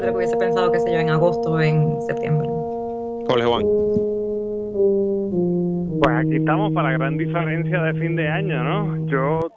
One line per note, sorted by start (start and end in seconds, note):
0.00 3.53 A#3
3.57 4.73 G#3
4.73 5.31 G3
5.31 5.87 F3
5.87 9.40 D#3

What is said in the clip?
de lo que hubiese pensado, que se yo, en agosto o en septiembre. Jorge Juan. Pues aquí estamos para la gran diferencia de fin de año, ¿no? Yo